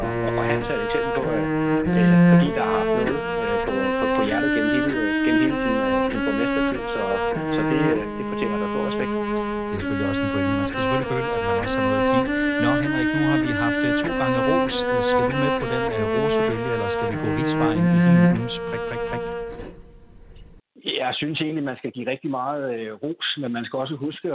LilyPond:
\new Staff \with { instrumentName = "cello" } { \time 4/4 \tempo 4 = 98 ais,4 ais4 dis4 f4 | a4 ais4 c'4 d'4 | dis'4 c'4 cis'4 ais4 | dis4 gis2. |
cis'4. c'8 ais4 c'4 | d'4 dis'4 d'4 c'4 | b4 c'8 ais8 a4 ais4 | dis4 f4 ais2 | }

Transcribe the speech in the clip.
Og, og, og Hans er et eksempel på, at en, der har haft noget på, på, på hjertet gennem hele, gennem hele sin, sin borgmestertid. Så, så det, det fortjener der stor respekt. Det er selvfølgelig også en pointe. Man skal selvfølgelig føle, at man også har noget at give. Nå, Henrik, nu har vi haft øh, to gange ros. Øh, skal du med på den uh, rosebølge, eller skal vi gå rigsvejen i din ugens prik, prik, prik? Jeg synes egentlig, man skal give rigtig meget uh, ros, men man skal også huske